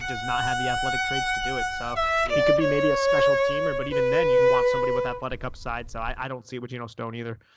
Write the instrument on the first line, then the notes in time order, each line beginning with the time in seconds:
violin
0.00 F#5
1.95 E5
2.29 D5
2.60 C#5
3.90 B4